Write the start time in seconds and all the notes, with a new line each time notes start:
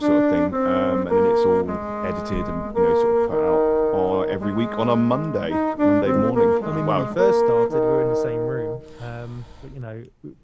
0.00 D4
0.51 C4
1.09 A#3
1.67 G#3
2.74 A#3
3.30 D#3
4.39 G#3
5.48 D#4
5.77 D4
6.05 C4
6.34 A#3
6.60 G#3
7.17 A#3
7.68 D#3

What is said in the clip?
sort of thing, um, and then it's all edited and you know sort of put out uh, every week on a Monday, Monday morning. I mean, Wow. when we first started, we were in the same room. Um, but you know,